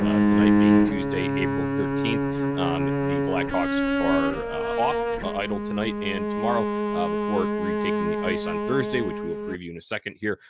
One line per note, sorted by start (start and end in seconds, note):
0.00 0.87 G#2
0.88 3.49 C#3
3.50 4.33 C#4
4.33 5.20 A#3
5.21 9.55 G#3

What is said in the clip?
Uh, tonight being Tuesday, April 13th. Um, the Blackhawks are uh, off uh, idle tonight and tomorrow uh, before retaking the ice on Thursday, which we will preview in a second here.